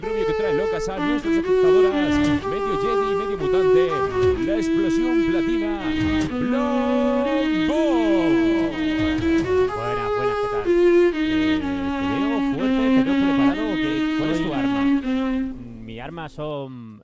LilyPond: \new Staff \with { instrumentName = "viola" } { \time 4/4 \tempo 4 = 124 a'2 d'8 e'8 fis'4 | d'4 g'2 fis'4 | g'8 fis'8 e'2. | dis'4 b2 dis'4 |
e'2 dis'4 e'8 fis'8 | gis'2 f'4 dis'4 | cis'2 c'4 cis'4 | dis'2 cis'4 c'4 | }